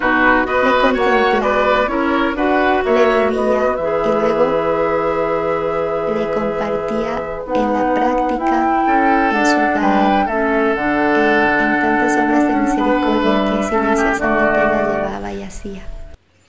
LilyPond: <<
  \new Staff \with { instrumentName = "flute" } { \time 4/4 \tempo 4 = 127 b'4 dis''4 fis''4 d''4 | cis''4 fis''4 e''4 dis''4 | e''1~ | e''2.~ e''8. fis''16~ |
fis''4.~ fis''16 g''2 fis''16~ | fis''8. g''4 e''4 fis''4~ fis''16~ | fis''1 | e''2 d''2 | }
  \new Staff \with { instrumentName = "oboe" } { \time 4/4 fis'4 b'4 cis''4 b'4 | ais'4 b'4 cis''4 b'4~ | b'1~ | b'1~ |
b'2~ b'8. a'4~ a'16~ | a'8. b'4 a'2~ a'16~ | a'2. b'4~ | b'4 a'8 g'8 fis'2 | }
  \new Staff \with { instrumentName = "clarinet" } { \time 4/4 dis'4 fis'2. | e'4 fis'2. | gis'1~ | gis'2.~ gis'8. dis'16~ |
dis'4.~ dis'16 e'2 d'16~ | d'4.~ d'16 cis'4 d'4~ d'16~ | d'1~ | d'4 cis'4 a2 | }
  \new Staff \with { instrumentName = "bassoon" } { \time 4/4 b,4 b4 ais4 b4 | cis'4 d'4 ais4 b4 | e1~ | e2.~ e8. b16~ |
b4.~ b16 e'4 cis'4 d'16~ | d'8. g4 a4 d4~ d16~ | d2 d'8 cis'8 b8 a8 | g4 a4 d2 | }
>>